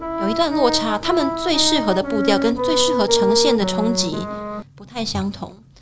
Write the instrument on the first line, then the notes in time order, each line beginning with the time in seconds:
bassoon
0.00 E4
0.48 D#4
1.03 E4
1.51 D#4
2.01 C#4
2.55 B3
3.06 A#3
3.59 F#3
4.10 G#3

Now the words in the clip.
有一段落差，他们最适合的步调跟最适合呈现的冲击不太相同。